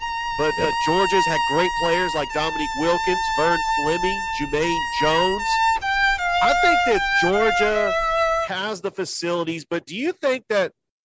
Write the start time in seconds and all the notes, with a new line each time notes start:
0.00 A#5
2.29 A5
4.62 A#5
5.39 A5
5.81 G5
6.18 F5
6.93 G5
7.32 F5
7.73 E5